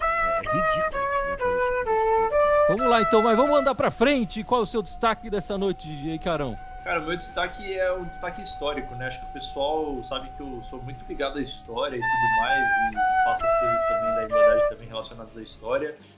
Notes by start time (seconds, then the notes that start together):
0.00 E5
0.45 D#5
0.92 C#5
1.39 B4
1.85 A4
2.30 D5
2.77 E5
3.69 F#5
12.00 A5
12.47 G5
12.94 F#5
13.40 E5
14.30 D5